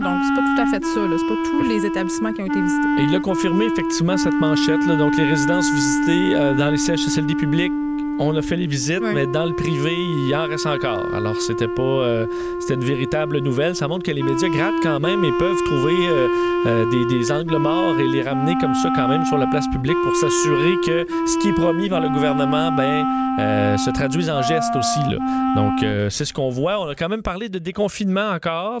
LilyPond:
\new Staff \with { instrumentName = "clarinet" } { \time 4/4 \tempo 4 = 74 cis'4 e'2 d'4 | e'4 d'2.~ | d'2. f'4~ | f'1~ |
f'4. e'4 f'4.~ | f'4. e'4 c'4.~ | c'8 f'4. e'4 c'4~ | c'2 ais4 c'4 | }